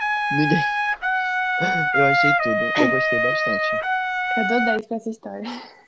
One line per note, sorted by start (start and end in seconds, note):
0.00 0.95 G#5
1.01 1.94 F#5
1.94 2.39 F5
2.39 3.81 D#5
3.82 4.77 F#5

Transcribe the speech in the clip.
Ninguém. Eu achei tudo. Eu gostei bastante. Eu dou 10 pra essa história.